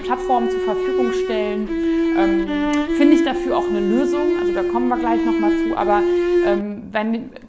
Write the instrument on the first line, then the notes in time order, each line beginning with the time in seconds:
viola
0.00 F#4
1.68 E4
2.46 D4
2.87 E4
3.31 F4
4.94 E4
5.79 F4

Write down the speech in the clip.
Plattformen zur Verfügung stellen? Finde ich dafür auch eine Lösung? Also da kommen wir gleich nochmal zu. Aber wenn,